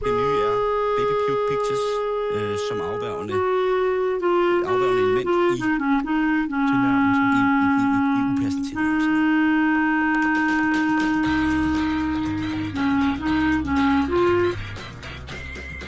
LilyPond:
\new Staff \with { instrumentName = "clarinet" } { \time 4/4 \tempo 4 = 132 gis'1~ | gis'2.~ gis'16 fis'8.~ | fis'4~ fis'16 f'4 fis'4~ fis'16 f'8~ | f'16 dis'8 cis'8 dis'4 cis'4.~ cis'16~ |
cis'2.~ cis'16 dis'8.~ | dis'1~ | dis'1 | cis'4 dis'4 cis'4 f'4 | }